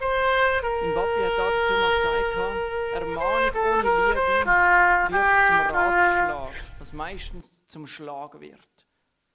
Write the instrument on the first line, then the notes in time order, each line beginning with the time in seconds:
oboe
0.00 C5
0.62 A#4
3.19 C5
3.54 A4
3.84 A#4
4.14 C5
4.45 F4
5.11 G4
5.73 F4